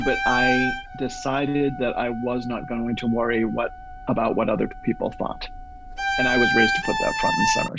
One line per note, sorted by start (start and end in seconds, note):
0.00 0.86 G5
0.86 5.97 F#5
5.97 6.83 G5
6.83 7.68 A5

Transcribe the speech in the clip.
But I decided that I was not going to worry what about what other people thought And I was raised to put that front and center.